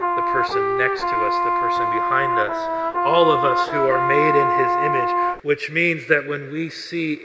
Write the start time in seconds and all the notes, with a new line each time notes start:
0.00 F4
0.51 G4
1.00 F4
2.47 E4
2.94 F4
3.68 E4
3.90 F4